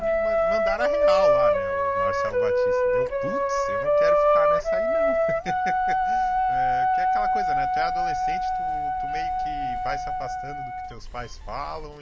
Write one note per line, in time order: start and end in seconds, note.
0.00 0.77 E5
0.78 1.53 D5
1.53 2.30 C#5
2.31 3.08 B4
3.09 3.84 C#5
3.84 4.61 D5
4.63 5.39 E5
5.39 10.97 F#5